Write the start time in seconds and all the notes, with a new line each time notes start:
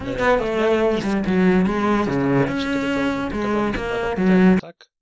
0.00 C#4
0.18 B3
0.38 A3
1.02 G3
1.26 F#3
1.66 G#3
2.07 C#3
2.47 C#4
3.32 G#3
3.76 A#3
4.16 F#3